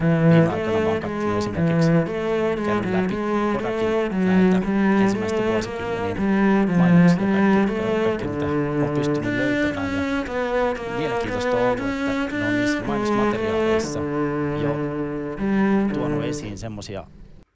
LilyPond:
\new Staff \with { instrumentName = "cello" } { \time 4/4 \tempo 4 = 117 e4 a4 gis4 e4 | a4 gis8 fis8 gis4 a4 | fis4 g4 a4 ais4 | g4 f4 g4 a4 |
d2 d'4 cis'4 | b4 ais4 b4 cis'4 | d'4 gis4 a4 d4~ | d2 g4 d4 | }